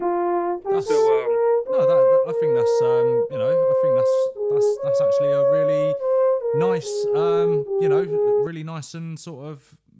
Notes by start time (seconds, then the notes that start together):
0.00 F4
0.65 G4
0.86 A4
1.24 A#4
1.66 C5
2.26 A#4
3.30 C5
4.35 G#4
4.76 C#5
5.99 C5
6.40 A#4
6.82 G#4
7.66 G4
8.06 G#4